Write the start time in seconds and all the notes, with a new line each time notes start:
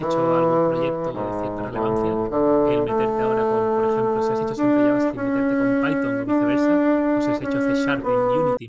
0.00 E3
1.13 G#2
1.72 A2
2.30 D3
2.86 A3
4.56 D4
5.15 C#4
6.26 D4
7.41 C#4
8.03 B3